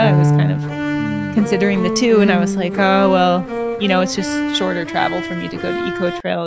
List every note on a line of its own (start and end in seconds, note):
0.00 0.69 D3
0.69 1.38 D4
1.40 1.74 A#3
1.75 2.08 A3
2.08 2.76 G3
2.79 3.47 C4
3.47 3.81 A#3
3.81 4.16 C4
4.16 4.85 D4
4.85 5.54 E4
5.56 6.20 F4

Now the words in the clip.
I was kind of mm. considering the two, and I was like, oh well, you know, it's just shorter travel for me to go to Eco Trail.